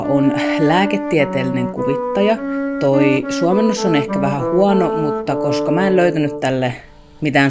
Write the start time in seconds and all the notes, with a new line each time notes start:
0.00 D4
1.17 F#3
1.75 B3
2.33 C#4
2.91 D4
3.21 C#4
3.48 B3
3.75 A3
4.08 G3
4.36 E3
4.65 A3
5.25 D3